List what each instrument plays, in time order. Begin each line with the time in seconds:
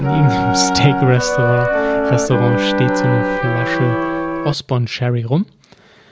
0.00 bassoon F#3, clarinet C#4, oboe A#4, flute F#5
1.14 clarinet B3, bassoon B3, oboe F#4, flute D5
1.70 bassoon A3, clarinet C#4
2.26 bassoon G3, clarinet D4, oboe G4, flute B4
2.84 bassoon F#3
3.41 bassoon E3, clarinet E4, flute C#5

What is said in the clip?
In irgendeinem Steak-Restaurant Restaurant steht so eine Flasche Osborne Sherry rum.